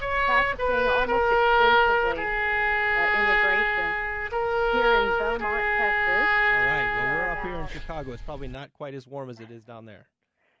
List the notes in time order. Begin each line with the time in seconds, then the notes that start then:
0.00 C#5
0.58 B4
1.07 A#4
2.16 G#4
4.31 A#4
5.39 G#4